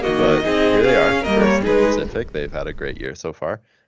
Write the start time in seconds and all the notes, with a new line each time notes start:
0.00 A#3 F#4 D#5
0.07 D#3
0.43 C4 D#4 G#4
0.83 C#4 F5
1.21 G3 A#3 A#4 D#5
1.41 C#5
1.62 G#3 D#4 G#4 B4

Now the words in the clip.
but here they are, first in the Pacific. They've had a great year so far.